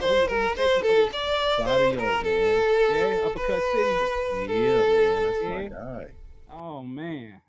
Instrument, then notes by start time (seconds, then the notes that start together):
violin
0.00 C5
0.27 A#4
0.56 C5
0.82 A4
1.12 D5
1.65 C5
1.99 A#4
2.23 A4
3.36 B4
4.47 A4